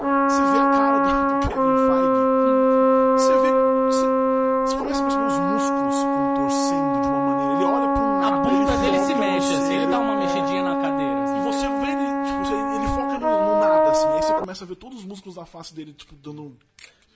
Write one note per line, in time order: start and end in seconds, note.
0.00 1.50 C#4
1.53 4.83 C4
4.84 13.21 C#4
13.21 14.41 D#4